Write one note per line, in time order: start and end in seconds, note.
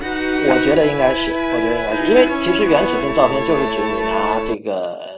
0.00 0.78 D#4
0.00 0.78 F#4
0.00 2.29 B4
0.00 0.76 F#5
0.78 1.90 E4
0.78 4.54 E4
0.78 3.06 G#5
1.90 2.28 D#4
2.28 2.65 C#4
2.28 4.54 C#5
2.65 3.03 B3
3.03 4.54 A3
3.03 4.54 A5